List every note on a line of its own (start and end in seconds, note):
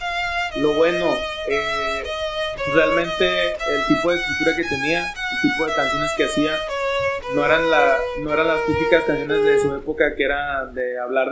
0.00 0.51 F5
0.51 1.50 D#5
1.50 2.01 E5
2.04 2.56 D#5
2.57 3.03 C#5
3.03 3.55 D#5
3.59 4.08 E5
4.08 4.59 F#5
4.62 5.14 G#5
5.15 5.67 F#5
5.67 6.17 E5
6.17 6.68 D#5
6.68 7.20 C#5
7.22 8.25 B4
8.28 9.27 A#4
9.27 9.79 G#4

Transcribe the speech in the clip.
Lo bueno, eh, realmente el tipo de escritura que tenía, el tipo de canciones que hacía, no eran, la, no eran las típicas canciones de su época que eran de hablar